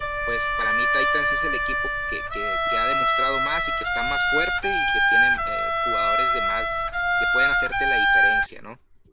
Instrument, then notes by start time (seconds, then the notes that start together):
oboe
0.00 D5
2.30 E5
3.84 F5
4.62 G5
5.37 E5
6.92 F5
7.71 G5